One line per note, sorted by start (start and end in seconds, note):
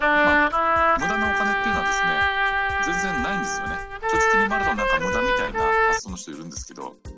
0.00 0.50 D4
0.50 0.99 E4
0.99 3.99 G4
4.01 4.49 A4
4.49 4.74 G4
4.77 5.00 C5
5.00 5.50 B4
5.53 6.00 A4